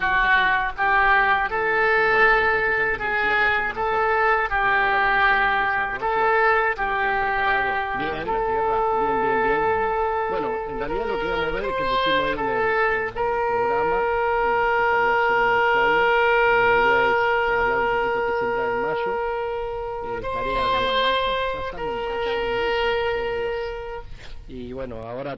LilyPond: \new Staff \with { instrumentName = "oboe" } { \time 4/4 \tempo 4 = 80 fis'4 g'4 a'2 | gis'4 a'4 g'2 | a'4 g'2 a'4~ | a'2~ a'8 ais'4 c''8~ |
c''8 a'4 ais'2~ ais'8~ | ais'1~ | ais'2. c''4~ | c''4 ais'2. | }